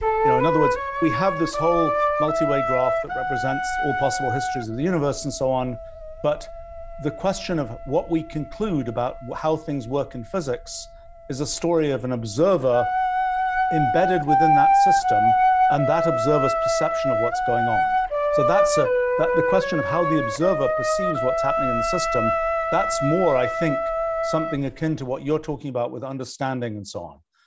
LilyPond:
\new Staff \with { instrumentName = "flute" } { \time 4/4 \tempo 4 = 78 a'8 b'8 cis''4 d''4 e''4 | fis''2 e''2~ | e''1~ | e''1~ |
e''8 fis''2 g''4 fis''8~ | fis''8 e''2 fis''4 d''8~ | d''8 b'4 cis''4 dis''4 e''8~ | e''1 | }